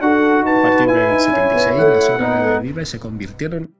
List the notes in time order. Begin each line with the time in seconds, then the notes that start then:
0.00 D4 F#4 A4 F#5
0.41 D#4 B4 A5
0.86 E4 G#5
1.09 D#4
1.30 C#4 C#5
1.53 B3
1.77 A3 F#5
2.18 B3 D#4 B4
2.42 A4